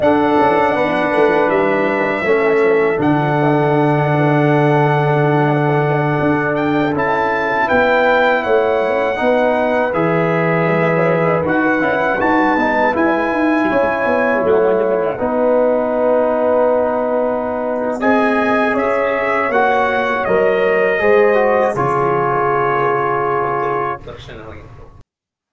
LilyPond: <<
  \new Staff \with { instrumentName = "trumpet" } { \time 4/4 \tempo 4 = 80 fis''2 e''2 | fis''1~ | fis''8. g''8 a''4 g''4 fis''8.~ | fis''4~ fis''16 e''2 fis''8.~ |
fis''16 a''4 gis''2 fis''8.~ | fis''1 | gis''4 e''4 fis''4 dis''4~ | dis''4 cis''2. | }
  \new Staff \with { instrumentName = "horn" } { \time 4/4 a'4 b'2 a'4~ | a'1~ | a'2~ a'16 b'4 cis''8.~ | cis''16 b'2.~ b'8.~ |
b'2~ b'16 cis''4.~ cis''16~ | cis''16 b'2.~ b'8. | dis''4 cis''2. | c''4 gis'2. | }
  \new Staff \with { instrumentName = "trombone" } { \time 4/4 d'2. cis'4 | d'1~ | d'4~ d'16 e'2~ e'8.~ | e'16 dis'4 gis'2 fis'8 e'16~ |
e'16 fis'8 dis'8 e'2~ e'8.~ | e'16 dis'2.~ dis'8. | gis'2 fis'4 ais'4 | gis'8 fis'8 f'2. | }
  \new Staff \with { instrumentName = "tuba" } { \time 4/4 d'8 cis'8 b8 a8 g4 a4 | d1~ | d16 d'4 cis'4 b4 a8.~ | a16 b4 e2 dis'8 cis'16~ |
cis'16 dis'8 b8 e'8 dis'8 cis'8 b8 a8.~ | a16 b2.~ b8. | c'4 cis'4 ais4 fis4 | gis4 cis2. | }
>>